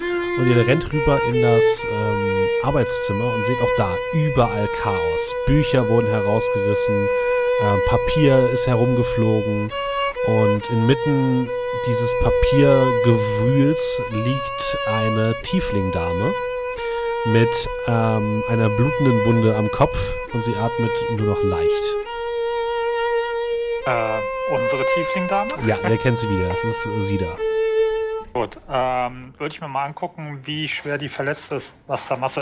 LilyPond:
\new Staff \with { instrumentName = "violin" } { \time 4/4 \tempo 4 = 68 f'4 ais'8 a'8 ais'4 b'4~ | b'4 ais'4 b'2~ | b'2. cis''8 b'8 | ais'4 b'2. |
cis''4. b'4. ais'4 | b'2. ais'4 | gis'4 ais'2 c''4~ | c''4 ais'2 a'4 | }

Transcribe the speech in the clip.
Und ihr rennt rüber in das ähm, Arbeitszimmer und seht auch da überall Chaos. Bücher wurden herausgerissen, äh, Papier ist herumgeflogen. Und inmitten dieses Papiergewühls liegt eine Tieflingdame mit ähm, einer blutenden Wunde am Kopf und sie atmet nur noch leicht. Äh, unsere Tiefling-Dame? Ja, ihr kennt sie wieder. Das ist äh, sie da. Gut, ähm, würde ich mir mal angucken, wie schwer die verletzt ist, was da Masse